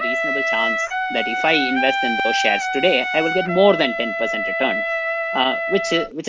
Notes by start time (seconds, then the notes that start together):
0.00 E5
0.90 F#5
1.75 G5
2.60 F#5
3.48 E5